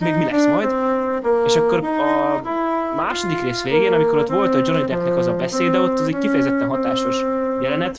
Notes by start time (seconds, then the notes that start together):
0.00 D#4
0.31 D4
0.61 C4
1.23 A#3
1.81 D#4
2.44 E4
3.08 F4
3.69 A#3
4.27 C4
4.90 F3
5.50 C4
6.10 C#4
6.71 C4